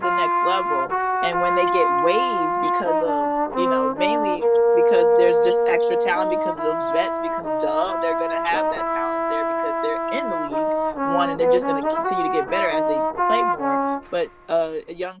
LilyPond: \new Staff \with { instrumentName = "trombone" } { \time 4/4 \tempo 4 = 137 f'2 fis'4 f'4~ | f'2~ f'8 dis'8 d'4 | c'4 d'4 ais2~ | ais2 dis'4 e'4~ |
e'4 dis'4 e'4. dis'8 | e'1 | dis'4 cis'4 b8 cis'8 dis'16 e'16 fis'8~ | fis'8 e'8 dis'4 f'4 cis'4 | }